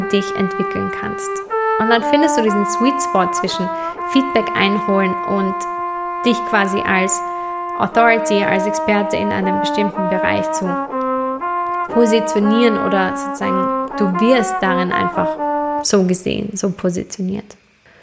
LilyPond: \new Staff \with { instrumentName = "trombone" } { \time 4/4 \tempo 4 = 121 g'2. a'4 | d'4 f'2 e'4 | f'1~ | f'1 |
dis'2. d'4 | dis'4. cis'8 c'4 f'4 | dis'4 cis'2 c'4 | cis'8 f'8 fis'8 c'8 f'8 dis'8 d'4 | }